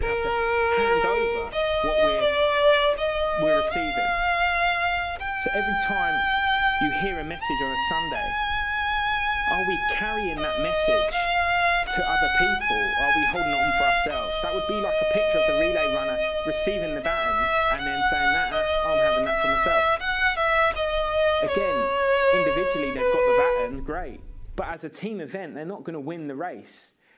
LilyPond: \new Staff \with { instrumentName = "violin" } { \time 4/4 \tempo 4 = 81 ais'2 dis''4 d''4 | dis''4 f''2 g''4~ | g''2 ais''4 gis''4~ | gis''2 dis''4 f''4 |
fis''4 gis''4 f''4 dis''4~ | dis''2. e''4 | fis''4 dis''4 e''4 fis''8 e''8 | dis''4 cis''2 b'4 | }